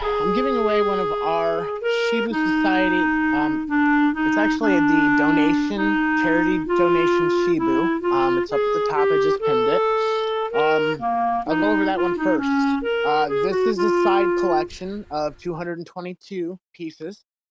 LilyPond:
\new Staff \with { instrumentName = "clarinet" } { \time 4/4 \tempo 4 = 131 gis'1 | ais'4 dis'2. | d'4 dis'4 d'2~ | d'8 dis'2 f'4.~ |
f'8 e'4 f'4 gis'4 g'8~ | g'8 a'2~ a'8 ais'4 | ais4 dis'4 f'8 dis'8 cis'4 | ais'4 gis'8 fis'8 f'2 | }